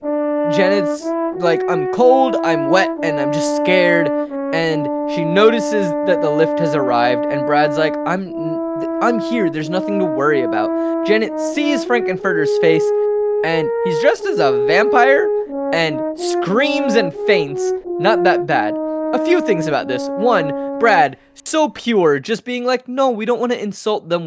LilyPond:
\new Staff \with { instrumentName = "horn" } { \time 4/4 \tempo 4 = 91 d'4. e'8 fis'4 e'4~ | e'8 d'2 cis'8 d'4~ | d'1~ | d'8 e'2 dis'4 e'8~ |
e'4 dis'8 e'8 fis'8 gis'4.~ | gis'8 ais'4 gis'2 cis'8 | dis'8 f'8 cis'4 gis'8 fis'8 f'4 | dis'2 cis'2 | }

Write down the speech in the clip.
Janet's like, I'm cold, I'm wet, and I'm just scared. And she notices that the lift has arrived, and Brad's like, I'm I'm here. There's nothing to worry about. Janet sees Frank-N-Furter's face, and he's dressed as a vampire and screams and faints. Not that bad. A few things about this. One, Brad, so pure, just being like, no, we don't want to insult them.